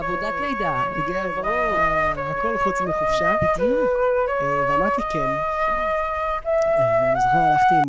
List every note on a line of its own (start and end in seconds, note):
0.00 1.43 C#5
1.43 2.14 D#5
2.16 2.85 C#5
2.85 3.57 D#5
3.58 4.27 B4
4.27 4.98 C#5
4.98 6.41 D#5
6.44 7.14 E5
7.14 7.84 F#5